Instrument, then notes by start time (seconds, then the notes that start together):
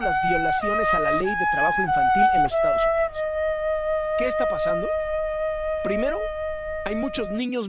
flute
0.00 F#5
0.60 D#5
1.23 G#5
1.85 F#5
2.50 E5
3.08 D#5